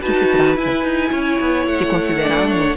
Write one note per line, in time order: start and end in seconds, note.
0.00 0.56 D#4
0.00 0.56 F#4
0.00 1.10 B4
0.00 0.56 A5
0.56 0.83 E4
0.56 2.21 E4
0.56 1.66 G#5
0.83 1.10 D#4
1.10 1.39 C#4
1.10 2.20 C#5
1.40 1.66 B3
1.66 2.76 A3
1.66 2.76 F#5
2.20 2.76 D4
2.20 2.48 D5
2.49 2.76 C#5